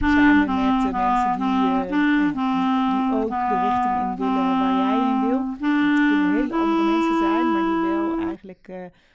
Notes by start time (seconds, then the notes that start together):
0.01 D4
0.46 C4
0.91 B3
1.37 C4
1.89 D4
2.34 C4
3.28 B3
4.17 C4
5.59 D4
6.49 E4